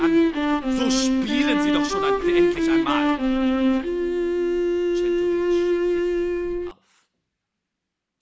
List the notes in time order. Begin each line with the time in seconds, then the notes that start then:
0.00 E4
0.34 D4
0.62 C4
1.27 D4
1.89 G4
2.22 F4
2.57 E4
2.86 D4
3.18 C4
3.83 F4